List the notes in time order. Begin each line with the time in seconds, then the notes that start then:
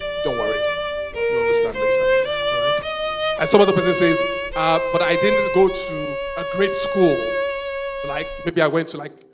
0.00 D5
1.13 A#4
1.73 C5
2.25 D5
2.82 D#5
3.38 C#5
4.52 C5
5.67 C#5